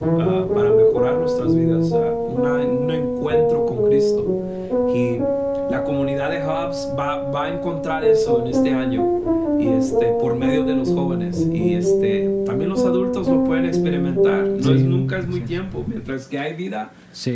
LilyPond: \new Staff \with { instrumentName = "tuba" } { \time 4/4 \tempo 4 = 127 e8 fis8 gis8 a8 b4 e4 | ais4 b2 ais4 | gis4 fis4 b4 cis'4~ | cis'1~ |
cis'4 a8 ais8 c'4 f'8 e'8 | d'8 c'8 ais4 c'4 f4 | e8 f8 g2 b4 | c'4 f4 g4 c4 | }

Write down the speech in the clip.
ah, para mejorar nuestras vidas, ah, una- un encuentro con Cristo. Y la comunidad de Hubs va, va a encontrar eso en este año y este por medio de los jóvenes y este también los adultos lo pueden experimentar no Sí, es nunca es muy es. tiempo mientras que hay vida Sí.